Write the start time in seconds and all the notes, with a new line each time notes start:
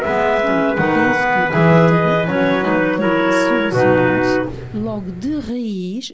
0.00 G#3 B3 B4 E5
0.41 C#4
0.76 D#3 D#4 F#5
1.16 B3
1.51 E3 G#4 E5
1.90 D#5
2.26 F#3 C#4 C#5
2.61 D#4 B4
2.98 E4 A#4 C#5
3.72 B2 D#4 F#4 B4